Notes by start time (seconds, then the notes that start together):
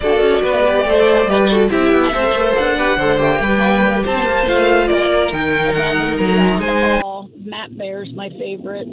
0.00 D4 F#4 A4 D5
0.20 C#4
0.41 B3 B4
0.65 G4
0.84 A3 A4 C5
1.26 G3 G4 B4
1.50 F#4 A4
1.69 C4 E4 G4 E5
1.91 B3
2.13 C4 A4 C5
2.31 A3
2.57 D4 F#5
2.76 G4 B4
2.96 D3 A4 C5
3.17 G4 G5
3.40 G3 B4
4.03 C4 C5 A5
4.25 A#3
4.46 A3 F4 F5
4.87 A#3 A#4 D5
5.32 D#3 D#4 G5
5.72 F#5
6.17 F#3 A#5
6.57 G#3 C5 G#5